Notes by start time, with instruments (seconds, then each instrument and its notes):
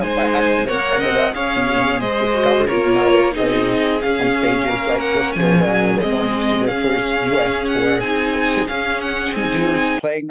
0.00 cello G#3, viola D#4, violin C5 G#5
0.66 cello A#3, viola A#4, violin C#5 F#5
0.99 cello C4, violin D#5
1.31 cello C#4, viola G#4, violin C#5 F5
2.00 cello G#3, violin C5 D#5
2.33 viola F#4
2.67 cello A#3, viola F4, violin A#4 C#5
3.31 cello C4, viola D#4, violin G#4 D#5
4.00 viola C#4, cello C#4, violin F5
4.66 cello A#3, violin A#4
4.99 violin F#5
5.32 cello F3, violin G#4 G#5
5.65 cello F#3
6.00 cello G#3, viola C4, violin D#5
6.66 cello C#4, viola C#4, violin F5
7.67 violin F#5
8.00 cello C4, viola D#4, violin G#5
8.67 viola C#4, cello C#4, violin F5
9.01 violin F#5
9.30 cello C4, viola D#4, violin G#5